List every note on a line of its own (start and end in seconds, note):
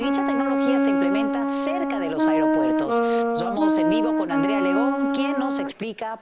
0.00 2.14 C#4
2.14 2.86 D#4
2.86 3.56 A#3
3.56 4.26 D#4
4.26 5.69 C#4